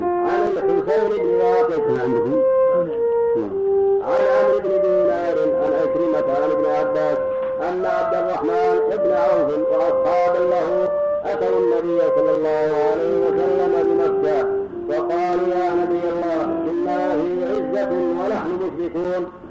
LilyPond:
\new Staff \with { instrumentName = "horn" } { \time 4/4 \tempo 4 = 104 f'4 g'8 a'8 ais'4 a'8 ais'8 | c''4 ais'4 g'4 c''4 | d''4 c''2.~ | c''4. e''4 a'4 d''8~ |
d''8 c''2 d''4 ais'8~ | ais'8 c''4 ais'8 a'8 g'4.~ | g'4. f'2~ f'8 | e'4 d'4 c'2 | }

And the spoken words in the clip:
عن الحسين بن واقد. كان عندكم؟ نعم. عن عمرو بن دينار عن عكرمة عن ابن عباس أن عبد الرحمن بن عوف وأصحابا له أتوا النبي صلى الله عليه وسلم بمكة وقالوا يا نبي الله إنا في عزة ونحن مشركون.